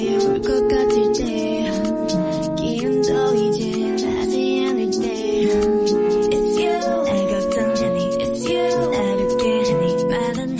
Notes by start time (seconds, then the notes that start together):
0.00 G4
0.38 G#4
1.21 D#4
2.79 G#4
3.60 F#4
5.20 G#4
6.79 C#5
8.40 B4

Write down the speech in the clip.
울것 같을 때 기운도 이제 나지 않을 때 It's you 날 걱정하니 It's you 나를 깨하니 말은